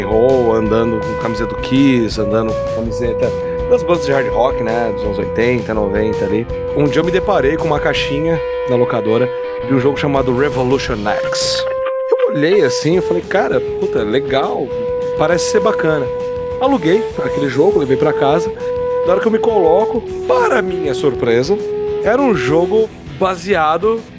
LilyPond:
\new Staff \with { instrumentName = "horn" } { \time 4/4 \tempo 4 = 84 b'2. cis''4 | b'1 | ais'4 b'2.~ | b'2.~ b'8 c''8~ |
c''4. b'8 a'8 gis'4.~ | gis'8 b'2. a'8 | b'8 gis'8 a'4 b'4 a'4 | fis'2 gis'4 fis'4 | }